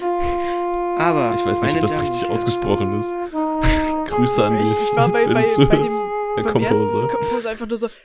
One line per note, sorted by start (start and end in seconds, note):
0.00 3.28 F4
3.30 4.08 D#4
4.08 6.55 G#4
6.59 7.41 A#4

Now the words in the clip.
Aber, Ich weiß nicht, ob das Damen richtig ausgesprochen ist. Grüße an dich. Ich, ich war bei, bei, bei dem äh, beim ersten Composer. Composer einfach nur so,